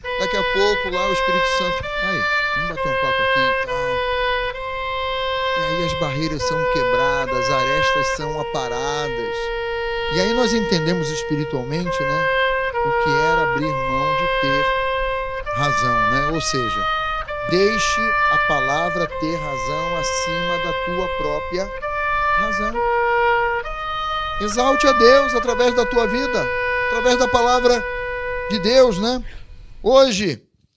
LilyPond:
\new Staff \with { instrumentName = "oboe" } { \time 4/4 \tempo 4 = 66 b'4 c''4 d''4 c''4 | b'4 c''2 b'4 | c''4 ais'2.~ | ais'4 c''4 ais'4 c''4~ |
c''4 d''4 dis''4 d''4~ | d''4 c''2. | d''4 ais'4 dis''4 d''4 | b'1 | }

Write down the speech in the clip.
daqui a pouco lá o Espírito Santo, aí, vamos bater um papo aqui e tal. E aí as barreiras são quebradas, as arestas são aparadas. E aí nós entendemos espiritualmente, né, o que era abrir mão de ter razão, né? Ou seja, deixe a palavra ter razão acima da tua própria razão. Exalte a Deus através da tua vida, através da palavra de Deus, né? Hoje,